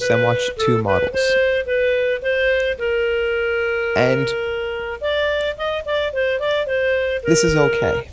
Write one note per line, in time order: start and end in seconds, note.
0.01 0.56 B4
0.57 0.84 A4
0.86 1.12 B4
1.12 1.66 C5
1.66 2.21 B4
2.22 2.77 C5
2.78 5.00 A#4
5.01 5.56 D5
5.57 5.85 D#5
5.85 6.13 D5
6.13 6.39 C5
6.39 6.66 D5
6.66 7.21 C5
7.22 8.04 A#4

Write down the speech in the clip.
ZenWatch 2 models. And this is okay.